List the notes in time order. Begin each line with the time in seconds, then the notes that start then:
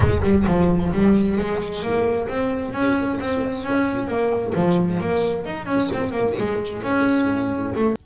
0.00 G#3
0.22 G3
0.46 F3
0.92 G3
1.37 G#3
1.82 A#3
2.28 C4
2.73 C#4
3.19 C4
3.63 C#4
4.07 A#3
4.55 F3
5.00 A#3
5.45 D#4
5.66 C#4
5.92 C4
6.11 A#3
6.38 G#3
6.82 C#4
7.75 A3